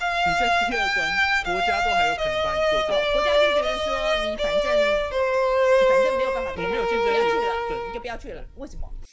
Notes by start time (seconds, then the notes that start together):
0.00 F5
0.71 G5
1.44 F5
2.18 D#5
2.91 D5
3.62 D#5
4.38 D5
5.11 C5
6.56 A#4